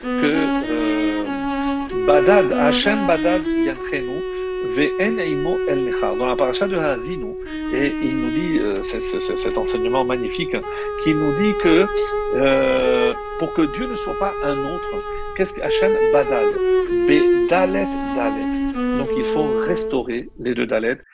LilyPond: \new Staff \with { instrumentName = "viola" } { \time 4/4 \tempo 4 = 96 b8 cis'8 dis'4 cis'4 fis'4 | b8 cis'8 dis'8 e'8 fis'2~ | fis'1 | dis'2 fis'2~ |
fis'4 gis'2. | b'8 a'8 gis'2.~ | gis'4 a'4 gis'8 fis'8 f'4 | cis'2 b8 a4. | }